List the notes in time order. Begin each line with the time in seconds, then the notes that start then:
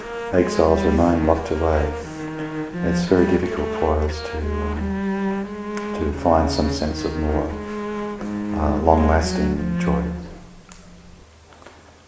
0.00 A#3
0.35 G#3
0.68 G3
1.01 D#3
1.38 A#3
2.04 D#3
2.72 F3
3.08 G3
3.40 A3
4.11 A#3
4.41 G#3
4.79 G3
5.45 G#3
6.14 C#3
6.81 D#3
7.51 G#3
8.21 G#2
8.85 G#3
9.22 F#3
9.55 F3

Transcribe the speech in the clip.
exiles remain locked away, it's very difficult for us to, um, to find some sense of more uh, long lasting joy.